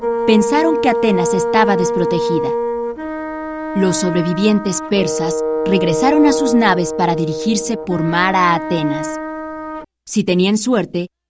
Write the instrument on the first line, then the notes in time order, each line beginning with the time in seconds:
bassoon
0.00 A#3
2.96 D#4
4.92 D#3
7.88 D#4